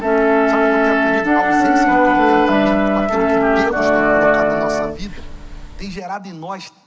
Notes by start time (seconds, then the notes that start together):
0.00 A3 C#4 A4 E5
1.23 D4 F#5
1.58 C#4
1.86 B3 B4
2.16 A3
2.47 G3 E5
3.09 A3 C#4 A4
3.41 G4
3.71 D3 A3 F#4 D5